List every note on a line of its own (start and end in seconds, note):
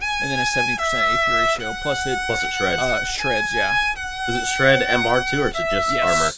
0.00 0.78 G#5
0.78 1.57 E5
1.59 3.17 F#5
3.18 3.95 G#5
3.95 5.53 F#5
5.53 6.31 E5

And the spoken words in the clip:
and then a 70% AP ratio plus it Plus, it shreds. uh shreds, yeah. Does it shred MR too, or is it just Yes, armor?